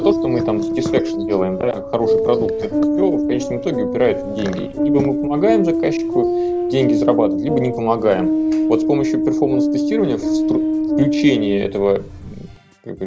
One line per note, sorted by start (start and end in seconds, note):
0.00 1.33 E4
1.33 2.01 C#4
2.02 2.70 A3
2.70 3.38 D4
3.38 3.71 C#4
3.71 4.05 B3
4.06 4.74 C#4
4.76 5.43 D4
5.43 6.11 E4
6.11 6.78 F4
6.78 7.47 D4
7.47 8.14 A#3
8.14 9.50 D#4
9.50 10.18 D4
10.21 10.88 D#4
10.88 11.56 D4